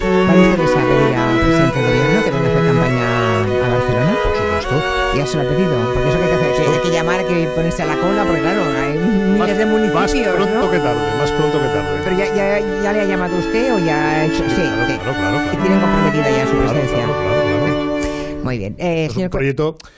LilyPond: <<
  \new Staff \with { instrumentName = "violin" } { \time 4/4 \tempo 4 = 104 cis''4 b'4 e''4 fis''4 | e''2 dis''4. e''8 | fis''4 dis''2.~ | dis''4. e''2 fis''8~ |
fis''1~ | fis''2. a''4~ | a''4 g''4 fis''4 e''4~ | e''4 d''2. | }
  \new Staff \with { instrumentName = "violin" } { \time 4/4 a'8 gis'8 fis'4 b'2~ | b'4 cis''4 b'2 | cis''4 b'2.~ | b'4. g'8 a'2~ |
a'1~ | a'1~ | a'2. b'4 | a'8 g'8 fis'2. | }
  \new Staff \with { instrumentName = "viola" } { \time 4/4 fis'8 e'8 dis'4 e'4 a'4 | gis'4 fis'2 gis'4 | fis'1~ | fis'4. e'2 d'8~ |
d'1~ | d'2. e'4~ | e'2 d'2 | cis'4 d'2. | }
  \new Staff \with { instrumentName = "cello" } { \time 4/4 fis4 b8 a8 gis8 e8 dis4 | e4 ais4 b4 ais8 gis8 | ais4 b2.~ | b4. c'4 cis'4 d'8~ |
d'2~ d'8 d4.~ | d2 d'4 cis'4~ | cis'2 d'4 g4 | a4 d2. | }
>>